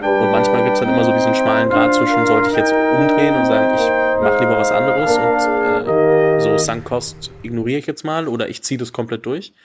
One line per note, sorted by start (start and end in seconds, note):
0.00 0.85 G3
0.00 0.83 D4
0.00 0.87 B4
0.00 1.68 G5
0.83 1.68 C4
0.83 1.67 D#4
0.83 2.09 C5
1.69 2.52 D4
1.69 2.51 F4
1.69 2.53 F5
2.09 3.34 A#4
2.51 5.01 D#4
2.51 2.93 D#4
2.51 4.20 G5
2.93 3.35 D4
3.35 3.76 C4
3.35 5.05 C5
3.76 4.18 A#3
4.18 5.02 G#3
4.18 5.86 F5
5.04 5.86 A#3
5.04 5.83 D4
5.04 5.43 A#4
5.43 5.84 G#4
5.83 6.70 D#3
5.83 6.66 A#3
5.83 6.67 G4
5.83 6.69 D#5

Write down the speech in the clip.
Und manchmal gibt's dann immer so diesen schmalen Grad zwischen, sollte ich jetzt umdrehen und sagen, ich mache lieber was anderes und äh, so Sunk-Cost ignoriere ich jetzt mal oder ich ziehe das komplett durch.